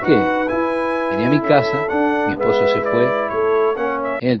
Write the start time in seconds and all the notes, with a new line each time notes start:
0.00 D#4 F#4 B4 F#5
0.48 E4 G#5
1.39 C#4 A4 E5
1.88 D4 F#5
2.35 G#3 B3 B4 E5
2.81 E4 D5
3.29 A3 A4 C#5
3.75 A#3 C#4 C#5 F#5
4.03 E5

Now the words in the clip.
que venía a mi casa, mi esposo se fue, él